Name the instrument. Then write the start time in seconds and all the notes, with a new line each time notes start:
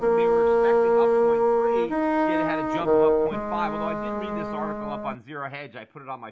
bassoon
0.00 A#3
1.89 D#4
2.83 D#3
3.30 G#3